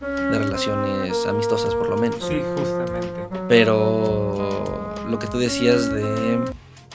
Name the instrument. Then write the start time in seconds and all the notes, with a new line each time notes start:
bassoon
0.00 C#4
0.53 C4
1.08 A#3
2.19 F3
3.29 F#3
4.36 G#3
5.43 C#4
6.00 C4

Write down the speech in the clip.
de relaciones amistosas, por lo menos. Sí, justamente. Pero lo que tú decías de,